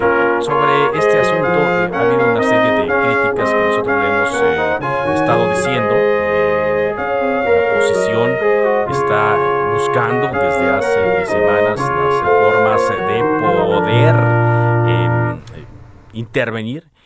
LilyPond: <<
  \new Staff \with { instrumentName = "trumpet" } { \time 4/4 \tempo 4 = 125 ais'4 cis''4 dis''4 f''4 | fis''8 f''8 dis''4 f''4 dis''4 | f''4 fis''4 gis''4.~ gis''16 f''16 | dis''2~ dis''8 f''4.~ |
f''8 dis''2 cis''4.~ | cis''4 dis''8 f''4 fis''8 f''8 dis''8~ | dis''8 cis''4 f''4 cis''4 c''8~ | c''8 ais'2.~ ais'8 | }
  \new Staff \with { instrumentName = "horn" } { \time 4/4 f'4 ais'4 c''2 | ais'4. gis'2~ gis'8~ | gis'4 ais'8 c''8 cis''2 | c''2~ c''8 cis''4.~ |
cis''4. c''4 gis'4.~ | gis'4. cis''2 c''8~ | c''8 gis'4 c''4. ais'4 | a'4 f'2. | }
  \new Staff \with { instrumentName = "trombone" } { \time 4/4 cis'4 f'4 gis'2 | cis'4 dis'4 cis'4 c'4 | cis'4. dis'8 f'8 fis'8 gis'4~ | gis'2.~ gis'8 ais'8~ |
ais'4. gis'8 fis'8 f'4.~ | f'4 fis'8 gis'4 ais'4 dis'8~ | dis'8 f'2~ f'8 fis'4 | f'16 dis'16 d'2.~ d'8 | }
  \new Staff \with { instrumentName = "tuba" } { \time 4/4 ais2 gis8 fis8 f4 | ais4 c'4 cis'4 gis4 | cis'4 ais4 cis8 dis8 f8 fis8 | gis2~ gis8 cis'8 c'8 ais8 |
gis8 fis4 gis4 cis4.~ | cis4. cis'8 c'8 ais8 fis8 gis8~ | gis8 cis4 a4 ais8 fis8 dis8 | f4 ais,2. | }
>>